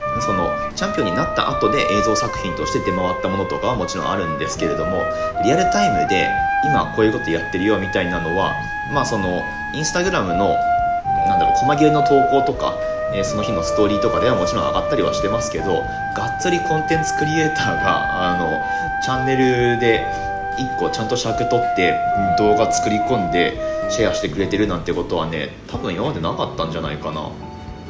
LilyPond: \new Staff \with { instrumentName = "flute" } { \time 4/4 \tempo 4 = 79 d''4 dis''4 d''4 c''4~ | c''4 cis''4 dis''4 f''4 | g''4 gis''2.~ | gis''4. f''4 g''4 f''8~ |
f''8 dis''4 d''2~ d''8~ | d''8 g''2.~ g''8~ | g''1 | f''2. dis''4 | }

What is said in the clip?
そのチャンピオンになった後で映像作品として出回ったものとかはもちろんあるんですけれどもリアルタイムで今こういうことやってるよみたいなのはまあそのインスタグラムのなんだろう細切れの投稿とか、えその日のストーリーとかではもちろん上がったりはしてますけどがっつりコンテンツクリエイターがあのチャンネルで 1個ちゃんと尺取って 動画作り込んでシェアしてくれてるなんてことはね多分今までなかったんじゃないかな。